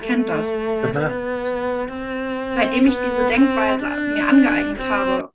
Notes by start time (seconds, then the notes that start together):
0.00 A3
0.94 B3
1.88 C4
2.87 B3
3.35 C4
3.79 D4
4.78 C4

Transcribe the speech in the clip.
kennt das. Aha seitdem ich diese Denkweise mir angeeignet habe,